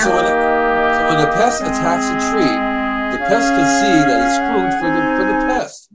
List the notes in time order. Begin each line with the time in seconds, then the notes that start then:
0.00 D#3 A#3 G4 D#5
1.59 G#3 C4 G#4
3.17 C#4 F5
4.39 F#5
4.79 C4 D#4 G#5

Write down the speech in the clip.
So when yeah. so when a pest attacks a tree, the pest can see that it's food for the for the pest.